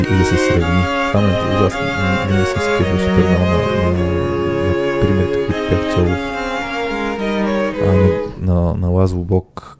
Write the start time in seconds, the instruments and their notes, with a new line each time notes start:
0.00 cello D#4, viola F#4, violin A#4 F#5
0.31 violin C5
0.59 cello C#4, viola G#4, violin C#5 F5
1.15 cello C4, violin D#5
1.70 cello C#4, violin C#5 F5
2.00 cello C4
2.29 cello A#3, viola F#4, violin F#5
2.54 cello G#3, viola G#4, violin F5
2.81 cello F#3, viola A#4, violin D#5
3.37 cello G#3, viola G#4, violin C5
3.66 viola F#4
3.82 viola F4
3.96 cello C#3, violin G#4 C#5
5.49 cello C4, viola D#4, violin D#5
6.05 viola C#4, cello C#4, violin F5
6.34 cello C4
6.61 cello A#3, violin A#4
6.89 cello G#3
7.17 cello G3, viola D#4, violin D#5
7.45 violin C#5
7.73 cello G#3, violin G#4 B4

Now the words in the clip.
и да се сравни. Това ме, между аз винаги съм се кефил супер много на, на, на примерите, които бях чел в а, на, на, на Лазло Бог